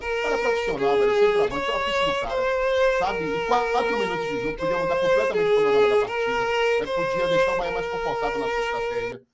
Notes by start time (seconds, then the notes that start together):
0.00 A#4
0.78 G#4
1.50 C#5
2.29 C5
3.04 A#4
4.58 C5
5.33 G#4
6.07 A#4
6.85 C5
7.63 A#4